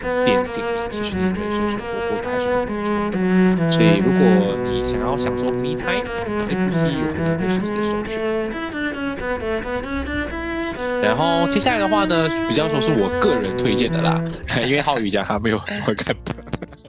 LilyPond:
\new Staff \with { instrumentName = "cello" } { \time 4/4 \tempo 4 = 134 b4 ais4 gis8 fis8 gis4 | ais4 b4 gis4 fis4 | e4 fis4 b,2~ | b,4 b8 ais8 gis8 fis8 e8 dis8 |
e8 fis8 gis4 a4 e'8 d'8 | cis'8 b8 a8 b8 cis'8 d'8 e'4 | b4 cis'4 dis'4 e'4 | a4 b4 b,4 e4 | }